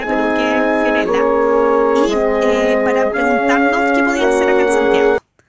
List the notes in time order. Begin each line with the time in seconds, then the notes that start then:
0.00 C4 D#4 G#4 G#5
1.05 A#3 C#4 C#5
2.06 G#3 C4 D#5
3.11 C#4 F5
4.16 A#3 F#4 F#5
4.69 G#4